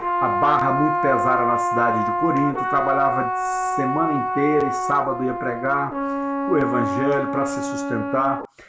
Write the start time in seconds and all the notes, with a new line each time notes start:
0.00 F4
2.55 F#4
5.07 F4
5.90 C#4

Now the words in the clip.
a barra muito pesada na cidade de Corinto, trabalhava semana inteira e sábado ia pregar o evangelho para se sustentar.